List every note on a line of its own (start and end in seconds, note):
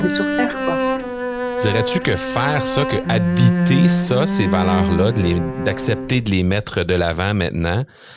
0.00 0.51 D4
0.52 1.00 C4
1.00 2.02 B3
2.02 3.03 C4
3.05 4.06 F3
4.09 5.08 G3
5.08 6.10 C3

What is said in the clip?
vie sur terre quoi. Dirais-tu que faire ça, que habiter ça, ces valeurs-là, d'accepter de, les mettre de l'avant maintenant,